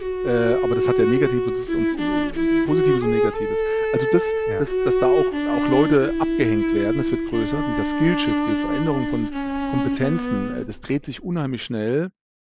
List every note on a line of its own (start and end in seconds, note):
0.00 1.67 F#4
1.68 1.97 E4
1.97 2.31 D4
2.36 2.67 E4
2.67 3.00 F#4
3.00 3.33 G#4
3.33 4.66 A4
4.67 5.31 F#4
5.31 5.98 D4
6.00 7.32 E4
7.32 9.32 D4
9.32 9.98 C#4
9.99 10.66 B3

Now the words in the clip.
äh, aber das hat ja Negatives und po Positives und Negatives. Also, dass Ja. dass dass da auch auch Leute abgehängt werden, das wird größer. Dieser Skill-Shift, die Veränderung von Kompetenzen, äh, das dreht sich unheimlich schnell